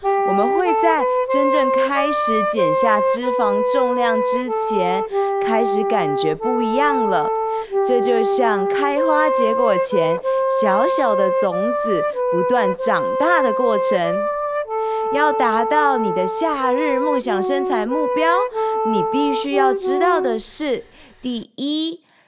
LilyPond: \new Staff \with { instrumentName = "saxophone" } { \time 4/4 \tempo 4 = 94 g'4 a'8 b'8 c''4 d''4 | c''4 b'2 a'4 | g'2 a'2 | g'2 c''4. b'8 |
c''2 d''4 b'4 | c''2 d''4 a'4~ | a'2 b'4 fis'4 | b'4 a'4. g'8 fis'4 | }